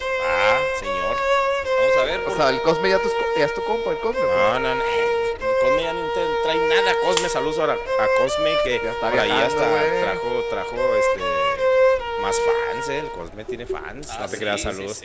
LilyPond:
\new Staff \with { instrumentName = "violin" } { \time 4/4 \tempo 4 = 145 c''2 cis''2 | c''4 ais'2.~ | ais'2 c''4 ais'4~ | ais'4 c''4 ais'2~ |
ais'2. c''4 | d''4 ais'2.~ | ais'2 c''4 cis''4 | c''4 ais'2. | }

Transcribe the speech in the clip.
Ah, señor. Vamos a ver. O por- sea, el Cosme ya, tus co- ya es tu compa, el Cosme. pues. No, no, no. Cosme ya no te trae nada. Cosme, saludos ahora a Cosme que Ya está por ahí hasta güey. trajo, trajo este más fans, ¿eh? El Cosme tiene fans. Ah, no te sí, creas, saludos sí.